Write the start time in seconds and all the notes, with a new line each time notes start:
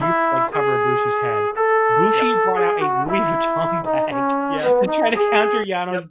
0.00 E4
0.52 G#4
1.56 A4
2.55 G#4
2.80 F#4
3.08 E4
3.85 D#4
4.10 C#4
4.61 B3
4.86 D#4
5.16 G#4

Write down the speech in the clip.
he used to like cover Bushi's head. Bushi yep. brought out a Louis Vuitton bag yeah. to try to counter Yano's yep.